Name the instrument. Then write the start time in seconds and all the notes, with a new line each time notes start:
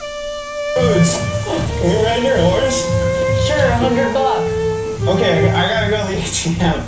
violin
0.00 D5
1.68 A#4
2.50 C5
3.75 A#4
4.16 A4
4.98 G4